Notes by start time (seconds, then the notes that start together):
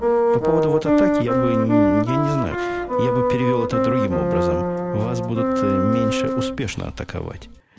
0.00 A#3
0.39 D#3
0.84 D4
1.26 C4
1.67 D4
2.05 E4
2.50 F4
2.87 B3
3.70 C4
4.08 F3
5.34 C4